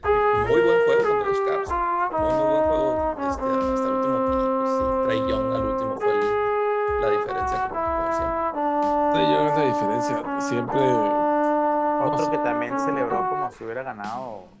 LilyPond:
\new Staff \with { instrumentName = "trombone" } { \time 4/4 \tempo 4 = 142 gis'4 ais'4. gis'8 g'4 | f'4 dis'2~ dis'8 cis'8 | c'1~ | c'2~ c'16 gis'4.~ gis'16~ |
gis'4~ gis'16 fis'4 e'4.~ e'16~ | e'16 d'2.~ d'8.~ | d'16 cis'4 d'2~ d'8.~ | d'2 cis'4 fis'4 | }